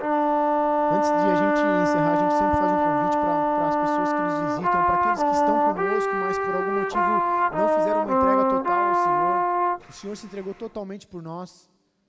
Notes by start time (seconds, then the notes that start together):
0.00 D4
4.63 F4
5.17 D4
5.77 G4
6.94 F4
7.52 D#4
8.06 C4
8.64 F4